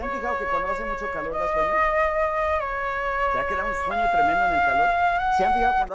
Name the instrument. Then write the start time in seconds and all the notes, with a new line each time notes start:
flute
0.01 C#5
1.31 D#5
2.60 C#5
3.90 F5
5.18 F#5